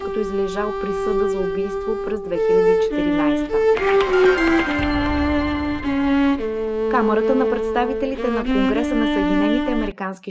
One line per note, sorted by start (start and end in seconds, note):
0.00 2.33 G4
2.34 2.90 A4
2.90 3.49 D4
3.49 3.78 A4
3.79 4.06 G4
4.06 4.35 F#4
4.37 4.65 E4
4.65 5.82 D4
5.83 6.38 C#4
6.38 8.13 A3
8.17 8.45 A#3
8.45 8.73 C4
8.73 9.89 D4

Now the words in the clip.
като излежал присъда за убийство през 2014. Камерата на представителите на Конгреса на Съединените Американски